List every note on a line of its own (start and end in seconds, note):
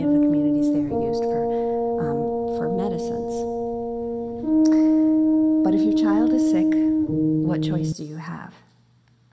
0.00 0.88 D4
0.91 4.42 A#3
4.42 7.07 D#4
7.08 7.93 D#3